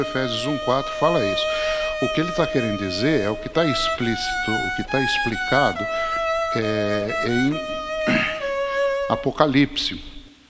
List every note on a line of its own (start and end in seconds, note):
0.00 3.53 D#5
3.55 3.99 E5
3.99 4.87 F#5
4.87 5.31 G#5
5.31 5.75 F#5
5.75 6.61 E5
6.61 7.05 D#5
7.08 7.28 E5
7.28 7.50 F#5
7.52 8.40 D#5
8.40 9.28 C#5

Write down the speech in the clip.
Efésios 1,4 fala isso. O que ele está querendo dizer é o que está explícito, o que está explicado é, em Apocalipse.